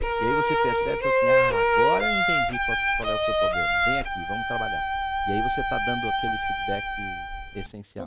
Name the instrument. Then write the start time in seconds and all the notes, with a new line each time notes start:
violin
0.02 A#4
1.01 C5
1.51 A#4
2.00 F5
2.52 G5
3.03 D#5
3.52 F5
4.04 G5